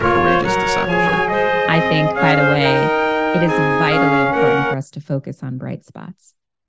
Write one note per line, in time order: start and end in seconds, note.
0.00 0.43 A#3
0.00 0.43 F4
0.00 0.20 A#4
0.00 0.43 C#5
0.24 0.43 C5
0.43 0.85 F#3
0.43 0.86 A#4
0.43 1.29 C#5
0.43 0.87 F#5
0.85 1.06 F3
0.85 2.59 G#4
0.85 1.28 G#5
1.10 1.30 F#3
1.28 1.73 G#3
1.28 1.70 C5
1.28 2.14 D#5
1.70 2.15 C4
1.70 2.13 D#5
2.14 2.58 C#4
2.14 2.37 C#5
2.14 2.58 F5
2.37 2.58 C5
2.58 3.44 D#4
2.58 3.89 D#4
2.58 3.44 A#4
2.58 3.48 G5
3.45 3.89 C4
3.45 4.31 G#4
3.45 3.90 G#5
3.90 4.33 C#4
3.90 4.74 C#4
3.90 4.32 F5
4.31 4.74 A#3
4.31 4.74 A#4
4.31 4.74 F#5